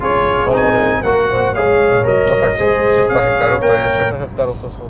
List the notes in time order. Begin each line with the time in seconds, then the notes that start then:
0.00 C#4 F4 G#4 C#5
0.52 C4 D#4 G#5
1.02 A#3 F#4 A#4 F#5
1.30 C5
1.54 G#3 G#4 C#5 F5
2.03 F#3 A#4 D#5
2.58 G#3 G#4 C5
3.08 C#4 C#5 F5
3.61 A#3 A#4 G5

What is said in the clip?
walory e, finansowe. Mhm. No tak, 300 hektarów to jest, 300 hektarów to są...